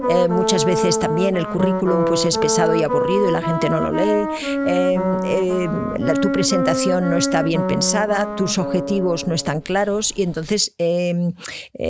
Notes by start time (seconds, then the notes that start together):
0.00 B3
0.28 A3
1.32 G#3
1.57 F#3
1.84 E3
2.32 A3
2.86 B3
3.41 E4
3.91 D#4
4.40 C#4
4.94 F#3
5.47 G#3
5.99 C#4
6.48 C4
6.99 C#4
7.53 F#3
8.05 G#3
8.56 C#3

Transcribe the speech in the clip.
muchas veces también el currículum pues es pesado y aburrido y la gente no lo lee. Em, em, tu presentación no está bien pensada, tus objetivos no están claros y entonces, em,